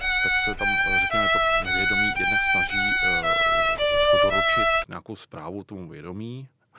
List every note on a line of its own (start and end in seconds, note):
0.00 0.54 F#5
0.58 1.10 G5
1.10 1.63 E5
1.64 2.15 F#5
2.15 2.68 G5
2.69 3.22 F#5
3.22 3.76 E5
3.78 4.30 D5
4.30 4.84 E5